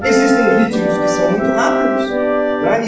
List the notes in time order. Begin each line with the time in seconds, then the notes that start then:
0.00 A3 C4 A4 F5
0.68 B3 D4 G4 D5
1.38 C4 E5
2.09 B3 D4 D5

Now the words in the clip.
Existem ritmos que são muito rápidos, né?